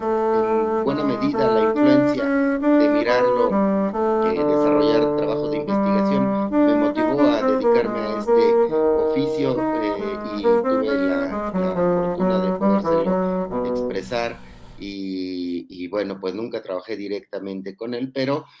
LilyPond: \new Staff \with { instrumentName = "bassoon" } { \time 4/4 \tempo 4 = 138 a2 gis4 a4 | d'4 cis'4 d'4 b4 | g4 a4 d2~ | d4 g2 d'4 |
dis'8 d'8 c'8 ais8 gis4 ais4 | dis2 dis'4 gis4 | ais8 c'8 cis'4 gis8 fis8 f4 | fis4 g8 e8 fis4 b,4 | }